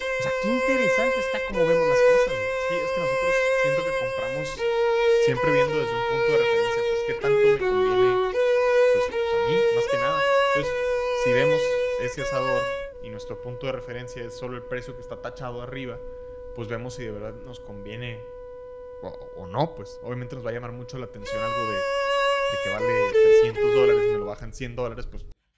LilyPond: \new Staff \with { instrumentName = "violin" } { \time 4/4 \tempo 4 = 79 c''2 b'4 c''4~ | c''2 ais'4 b'8 ais'8~ | ais'4. gis'8 fis'4 b'4 | ais'4 cis''4 b'2 |
cis''4 b'2.~ | b'1~ | b'1 | cis''2 b'8 a'8 gis'4 | }